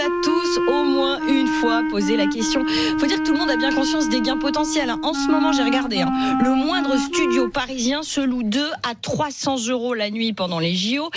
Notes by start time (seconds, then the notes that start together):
0.00 F4
1.16 D#4
1.96 D4
2.35 D#4
5.09 C#4
5.91 C4
6.67 C#4
7.10 F4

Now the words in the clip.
a tous au moins une fois posé la question. Faut dire que tout le monde a bien conscience des gains potentiels. hein. En ce moment, j'ai regardé, le moindre studio parisien se loue 2 à 300 euros la nuit pendant les JO.